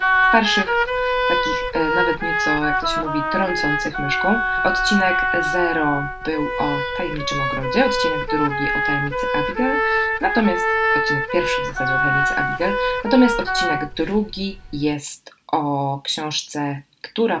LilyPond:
\new Staff \with { instrumentName = "oboe" } { \time 4/4 \tempo 4 = 138 fis'4 gis'8 ais'8 b'2 | ais'4 gis'4 fis'8 e'8 dis'4 | gis'4 fis'2.~ | fis'2~ fis'8 b'4.~ |
b'8 cis''4 b'4. a'8 gis'8~ | gis'4 b'4 a'4. gis'8 | a'2 b'4 fis'4~ | fis'4 b'4 ais'4 fis'4 | }